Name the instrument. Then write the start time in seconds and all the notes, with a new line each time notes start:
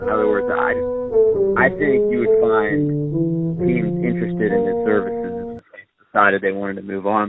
tuba
0.01 B3
1.11 A3
1.34 G3
1.57 F#3
1.79 G#3
2.24 A3
2.68 D3
3.11 E3
3.59 F3
4.48 A#3